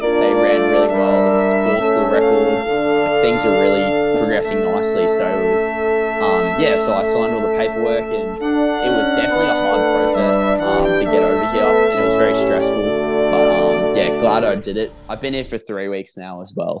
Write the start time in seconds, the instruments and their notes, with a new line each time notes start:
0.00 bassoon A#3, horn D4 F4, violin D5
0.45 bassoon A3
0.89 bassoon G3, horn A#4, violin E5
1.76 bassoon A3, horn C#4 A4
2.19 violin F5
2.66 bassoon D3, horn D4
4.43 bassoon A3, horn C#4, violin E5
8.39 horn D4, bassoon D4, violin F#5
8.83 bassoon C#4
9.27 bassoon B3, horn B4
9.69 bassoon A3
10.14 bassoon G3, violin E5
10.58 bassoon E3, horn G4, violin F#5
10.84 violin G5
11.04 bassoon A3, horn A4, violin E5
11.50 horn B3
11.92 bassoon A2, horn C#4
12.37 horn G4
12.60 violin D5
12.81 bassoon D3, horn A3 F#4